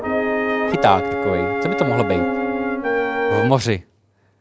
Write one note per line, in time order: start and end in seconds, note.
0.00 0.73 C4
0.00 0.70 D#4
0.00 2.81 G#4
0.00 0.71 D#5
0.71 2.12 C#4
0.71 3.50 C#4
0.71 2.80 F5
2.14 2.81 C4
2.81 3.50 A#3
2.81 3.50 A#4
2.81 3.50 G5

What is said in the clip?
chyták takový. Co by to mohlo být? V moři.